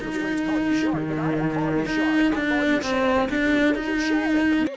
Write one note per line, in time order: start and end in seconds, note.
0.00 0.92 D#4
0.92 1.85 D#3
1.85 2.32 D#4
2.35 2.82 D4
2.82 3.29 C4
3.29 3.75 D4
3.75 4.67 D#4